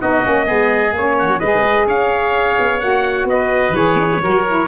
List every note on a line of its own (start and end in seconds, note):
0.00 0.25 B3
0.00 0.24 D#4
0.00 0.46 F#4
0.00 0.95 D#5
0.24 0.49 A#3
0.24 0.45 C#4
0.45 0.92 G#3
0.45 0.92 B3
0.45 1.16 G#4
0.92 1.39 A#3
0.92 1.42 C#4
0.92 1.39 C#5
1.18 1.39 F#4
1.39 1.86 G#3
1.39 2.80 G#4
1.39 1.86 B4
1.39 1.86 D#5
1.86 2.57 C#4
1.86 3.27 C#5
1.86 2.79 F5
2.59 2.81 B3
2.79 3.24 A#3
2.79 3.73 F#4
2.79 3.26 F#5
3.24 3.71 B3
3.24 4.22 B4
3.24 3.75 D#5
3.72 4.19 E3
3.72 4.20 G#4
3.72 4.67 C#5
4.21 4.67 F#3
4.21 4.45 F#4
4.21 4.67 A#4
4.47 4.67 E4